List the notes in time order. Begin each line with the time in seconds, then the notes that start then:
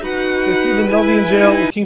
0.00 D#4 F#4 B4 F#5
0.88 E4 G#5
1.33 D#4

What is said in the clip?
They threw the Navi in jail. The king